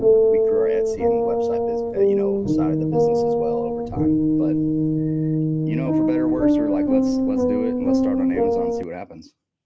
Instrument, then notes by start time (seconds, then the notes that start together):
tuba
0.00 A3
1.00 A#3
1.94 G3
2.45 D#3
2.92 A#3
3.96 D#3
5.85 D#4
6.39 D4
6.87 C4
7.35 B3
7.85 C4
8.36 A#3